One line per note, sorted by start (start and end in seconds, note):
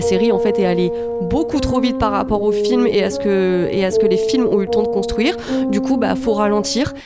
0.00 1.52 A#3
1.52 2.30 C4
2.34 3.09 G#3
3.09 3.87 C#4
3.89 4.66 A3
4.66 5.44 A#3
5.48 6.23 C4
6.23 7.01 C#4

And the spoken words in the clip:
série en fait est allée beaucoup trop vite par rapport au film et à ce que et à ce que les films ont eu le temps de construire. Du coup, bah faut ralentir.